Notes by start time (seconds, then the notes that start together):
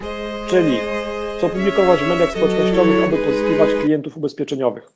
0.00 G#3 G#4 C5 D#5
1.54 C#4 C#5 E5
2.32 F#3 F#4 A4 D#5
2.71 E4 C#5
3.09 G#3 D#4 G#4 B4